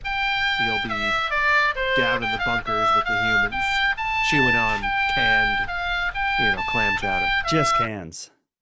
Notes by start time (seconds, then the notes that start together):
0.04 G5
0.89 E5
1.30 D5
1.75 C5
2.21 G5
2.38 F5
2.66 E5
3.05 F5
3.51 G5
3.97 A5
4.82 G5
5.67 F5
6.14 G5
6.56 A5
7.01 G5
7.44 E5